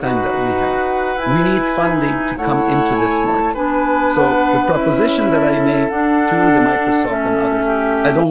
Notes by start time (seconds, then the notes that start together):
0.00 D#4 F#4 B4 F#5
1.16 E4 G#5
1.79 D#4
2.36 A3 E4 C#5 F#5
2.95 G#5
3.24 A5
3.53 B3 D4 B4 G#5
4.15 F#5
4.72 C#4 E4 E5
5.31 A4
5.89 D4 F#5
7.08 A3 C#4 E5
7.65 G4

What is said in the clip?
time that we have? We need funding to come into this market. So the proposition that I make to the Microsoft and others, I don't